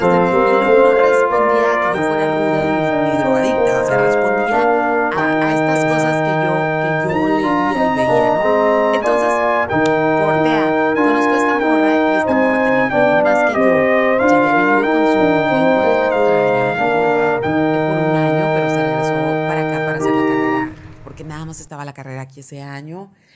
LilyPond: <<
  \new Staff \with { instrumentName = "trumpet" } { \time 4/4 \tempo 4 = 93 f''2 d''4 g''4~ | g''2 f''2 | g''2. ais''4~ | ais''2 gis''4 g''4~ |
g''4 gis''4 g''4 gis''4 | g''8 f''8 dis''4 f''4 g''4~ | g''4 f''2 g''4~ | g''2. ais''4 | }
  \new Staff \with { instrumentName = "horn" } { \time 4/4 a'8 ais'8 c''4 ais'2~ | ais'4 c''2 ais'4~ | ais'1 | dis''2 d''4 ais'4~ |
ais'2. c''4 | d''4 c''4. ais'4. | c''2 ais'2~ | ais'1 | }
  \new Staff \with { instrumentName = "trombone" } { \time 4/4 c'4. f'4. dis'4~ | dis'2. d'4 | dis'2.~ dis'8 f'8 | dis'8 d'8 c'4 f'4 dis'4~ |
dis'4 f'4 dis'2 | d'4 g'4 f'4 dis'4~ | dis'2 d'4 dis'4~ | dis'2. g'4 | }
  \new Staff \with { instrumentName = "tuba" } { \time 4/4 f8 g8 a4 ais4 dis4 | dis'8 d'8 c'8 ais8 gis4 ais4 | dis2. dis'8 d'8 | c'8 ais8 gis4 ais4 dis4 |
dis'4 d'4 dis'4 c'4 | b4 c'4 d'4 dis'8 d'8 | c'8 ais8 gis4 ais4 dis4~ | dis2. dis'4 | }
>>